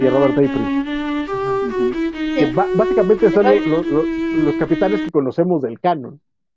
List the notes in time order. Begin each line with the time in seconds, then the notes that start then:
0.00 D4
0.42 C#4
0.84 D4
1.27 G4
1.70 F#4
1.93 E4
2.13 D#4
2.53 F#4
3.19 E4
3.39 D#4
3.82 E4
4.68 D#4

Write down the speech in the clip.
Y Robert April. Ajá. básicamente son los capitanes que conocemos del canon.